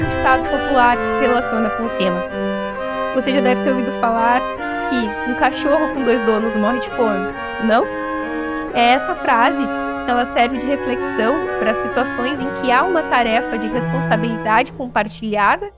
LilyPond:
<<
  \new Staff \with { instrumentName = "clarinet" } { \time 4/4 \tempo 4 = 131 c''4 d''4 f''2 | dis''4 d''4 dis''4 d''4~ | d''4 dis''4 f''4 g''4 | gis''4 g''4 gis''4 f''4 |
g''4 gis''2 fis''4 | f''2. fis''8 gis''8 | a''4 gis''2 fis''4~ | fis''2 gis''2 | }
  \new Staff \with { instrumentName = "flute" } { \time 4/4 g'2 c''4 d''4 | c''4 b'4 c''4 b'4~ | b'4 c''4 ais'2 | c''4 cis''4 c''4 cis''4~ |
cis''4 c''4 cis''4 dis''4 | cis''2. b'4 | cis''4 d''4 cis''4 ais'4~ | ais'4 b'2. | }
  \new Staff \with { instrumentName = "cello" } { \time 4/4 e'4 d'4 a'4 g'4~ | g'1~ | g'2 f'4 dis'4~ | dis'4 ais'4 gis'2 |
ais'4 dis'2 gis'4~ | gis'2. fis'4~ | fis'2 f'4 cis'4~ | cis'4 dis'4 e'2 | }
  \new Staff \with { instrumentName = "double bass" } { \time 4/4 c'4 b4 a4 b4 | c'4 g4 c'4 g4~ | g4 c'4 d'4 dis'4 | c'4 ais4 gis4 cis'4 |
ais4 gis4 ais4 c'4 | cis'2. d'4 | cis'4 b4 cis'4 fis4~ | fis4 b4 e2 | }
>>